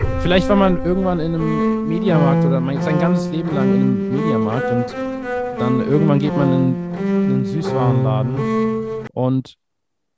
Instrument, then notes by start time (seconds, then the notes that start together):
double bass
0.02 C4
1.39 A3
2.08 E3
2.79 F3
3.51 G3
4.17 A3
4.55 B3
4.91 C4
5.23 B3
5.56 A3
5.91 G3
6.26 F3
6.96 G3
7.67 C3
8.37 A3